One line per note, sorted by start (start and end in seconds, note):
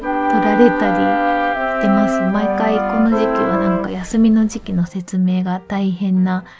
0.00 1.54 B3
0.00 1.54 D4
0.00 2.71 G4
0.00 0.79 G5
0.81 1.54 F5
1.54 2.31 C4
1.54 2.30 C4
1.54 2.31 E5
2.30 3.07 G3
2.30 3.10 B3
2.30 3.09 D5
2.71 3.09 F4
3.09 3.47 A3
3.09 3.48 C4
3.09 3.86 E4
3.09 3.87 C5
3.48 3.89 G3
3.48 3.87 E4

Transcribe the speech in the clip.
取られたりしてます毎回この時期はなんか休みの時期の説明が大変な